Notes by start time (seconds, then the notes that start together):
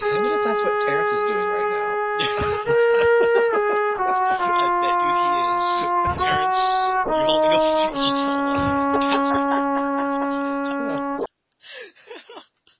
0.01 G#4
2.66 A#4
3.52 G#4
3.97 F#4
4.39 F4
6.18 F#4
7.08 D#4
7.91 C#4